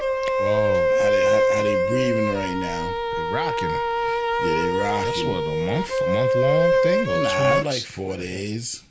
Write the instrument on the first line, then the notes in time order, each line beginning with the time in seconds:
violin
0.00 C5
2.34 A#4
5.89 C5
7.05 C#5